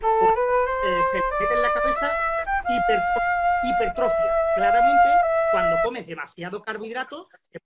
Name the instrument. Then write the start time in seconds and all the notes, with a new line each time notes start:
flute
0.02 A4
0.35 B4
0.66 C5
1.30 D5
1.95 E5
2.46 G5
2.64 F5
3.95 E5
4.58 F5
5.22 E5